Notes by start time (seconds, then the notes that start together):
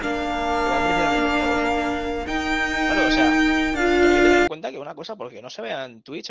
0.00 A#3 D4 A#4 F5
2.26 D#4 G5
3.73 D4 F4 F5